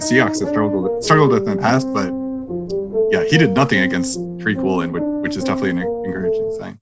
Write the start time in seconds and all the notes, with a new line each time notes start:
0.00 D#4
0.43 D4
0.82 A#3
1.03 G#3
1.24 G3
1.65 C4
2.48 F3
2.68 G3
2.92 A3
3.32 A#3
3.73 C4
4.14 F3
4.54 C4
4.97 D4
5.39 C4
5.80 A#3
6.21 A3